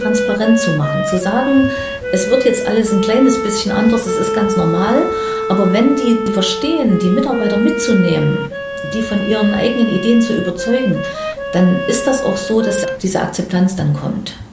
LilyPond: \new Staff \with { instrumentName = "clarinet" } { \time 4/4 \tempo 4 = 148 b'4 cis''4 dis''4 cis''4~ | cis''4 b'2 a'4~ | a'4 b'4 a'2~ | a'1~ |
a'4 gis'4 ais'2~ | ais'4 cis''2.~ | cis''2 c''4 cis''8 dis''8 | cis''2. c''4 | }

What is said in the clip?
transparent zu machen, zu sagen, es wird jetzt alles ein kleines bisschen anders, es ist ganz normal, aber wenn die verstehen, die Mitarbeiter mitzunehmen, die von ihren eigenen Ideen zu überzeugen, dann ist das auch so, dass diese Akzeptanz dann kommt.